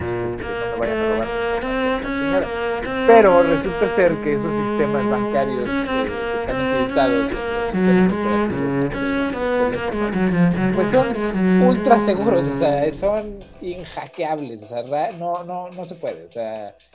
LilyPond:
\new Staff \with { instrumentName = "cello" } { \time 4/4 \tempo 4 = 148 ais,4 ais4 a4 ais4 | c'4 cis'4 ais4 c'4 | cis'4 ais4 gis2~ | gis2 cis'8 c'8 ais4 |
c'4 cis'4 ais4 fis4 | gis4 cis4 cis'4 b4 | ais8 gis8 fis8 f8 fis8 gis8 ais8 gis8 | fis4 gis4 cis2 | }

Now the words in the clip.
pues este, no me vayan a robar mi información y la chingada. Pero resulta ser que esos sistemas bancarios eh, que están encriptados en los sistemas operativos de, los teléfonos, pues son ultra seguros, o sea, son inhackeables, o sea, no, no, no se puede, o sea,